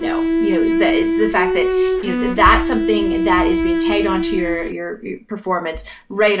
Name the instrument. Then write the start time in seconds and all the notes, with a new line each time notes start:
viola
0.00 E4
1.32 F#4
2.05 B3
2.36 E4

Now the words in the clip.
know. You know, the the fact that you know that that's something that is being tagged onto your, your your performance right